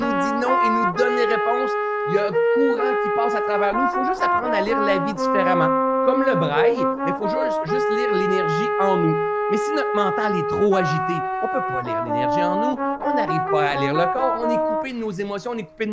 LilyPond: \new Staff \with { instrumentName = "trombone" } { \time 4/4 \tempo 4 = 129 cis'4 f'4 gis'2~ | gis'4 ais'4 gis'2 | f'8 fis'8 f'8 dis'8 cis'4 c'4~ | c'2 ais8 c'8 cis'8 dis'8~ |
dis'8 gis'2.~ gis'8~ | gis'2. fis'4~ | fis'4. e'8 d'4. cis'8 | d'8 fis'8 g'8 cis'8 fis'8 e'8 dis'4 | }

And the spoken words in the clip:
nous dit non, il nous donne les réponses. Il y a un courant qui passe à travers nous. Il faut juste apprendre à lire la vie différemment. Comme le braille, mais il faut juste, juste lire l'énergie en nous. Mais si notre mental est trop agité, on peut pas lire l'énergie en nous. On n'arrive pas à lire le corps. On est coupé de nos émotions, on est coupé de